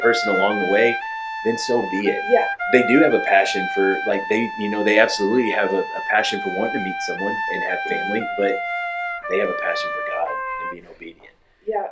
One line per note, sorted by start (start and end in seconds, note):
0.00 0.49 F5
0.49 1.00 G5
1.00 2.03 A5
2.04 2.56 G5
2.58 3.10 F5
3.10 4.10 G5
4.10 6.15 A5
6.16 7.18 G5
7.18 7.69 A5
7.69 8.20 G5
8.20 9.22 F5
9.22 10.25 D5
10.25 10.77 C5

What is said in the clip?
person along the way, then so be it. Yeah. They do have a passion for like they you know they absolutely have a, a passion for wanting to meet someone and have family, but they have a passion for God and being obedient. Yeah,